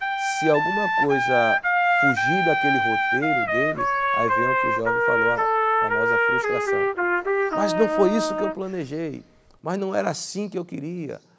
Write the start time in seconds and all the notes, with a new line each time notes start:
0.00 G5
0.53 A5
1.08 G5
1.63 F5
2.15 G5
3.21 F5
3.47 D#5
3.77 C#5
4.29 C5
4.85 A#4
5.37 A4
5.89 A#4
6.43 G#4
6.66 G4
6.97 F4
7.25 G4
7.51 D#4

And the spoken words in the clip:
Se alguma coisa fugir daquele roteiro dele, aí vem o que o jovem falou, a famosa frustração. Mas não foi isso que eu planejei, mas não era assim que eu queria,